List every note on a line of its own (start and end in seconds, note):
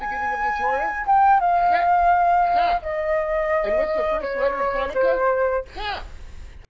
0.00 1.06 G#5
1.06 1.40 G5
1.40 2.81 F5
2.81 4.21 D#5
4.21 4.91 C#5
4.94 5.64 C5